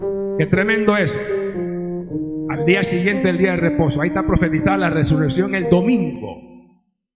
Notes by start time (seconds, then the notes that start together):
0.00 G3
0.52 G#3
1.27 G3
1.53 F3
2.10 D#3
2.55 A#3
3.11 C4
3.60 D4
4.10 D#4
4.60 D4
5.08 C4
5.61 A#3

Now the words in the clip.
Qué tremendo eso. Al día siguiente, el día de reposo. Ahí está profetizada la resurrección el domingo.